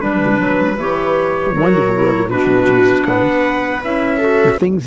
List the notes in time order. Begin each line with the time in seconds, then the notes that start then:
0.00 G3 D4 B4
0.39 F#3
0.76 E3 G4 C#5
1.54 F#3 F#4 A#4
1.93 E4
2.28 B2 D4 F#4 B4
3.05 B3 B4 F#5
3.83 C#4 E4 E5
4.17 F#4 A4